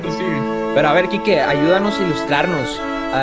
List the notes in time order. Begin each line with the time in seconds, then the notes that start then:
0.00 A3 E4 A4 C#5
1.37 D4 F#4 D5
1.82 C#4 E4 E5
2.28 D4 F#5
2.75 C#4 E4 E5